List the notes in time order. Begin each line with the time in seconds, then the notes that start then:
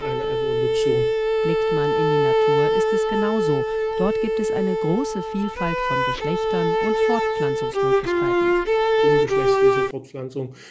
0.00 A4
5.56 B4
6.20 A4
7.73 G4
8.05 F4
8.66 A4
9.28 G4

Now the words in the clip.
einer Evolution. Blickt man in die Natur, ist es genauso. Dort gibt es eine große Vielfalt von Geschlechtern und Fortpflanzungsmöglichkeiten. Ungeschlechtliche Fortpflanzung